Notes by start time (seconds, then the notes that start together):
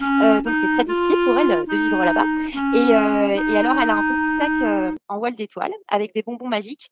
0.00 C#4
0.43 D#4
0.86 F4
1.66 D#4
2.53 C#4
3.33 D#4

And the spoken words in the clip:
Donc, c'est très difficile pour elle de vivre là-bas. Et, alors, elle a un petit sac en voile d'étoile avec des bonbons magiques.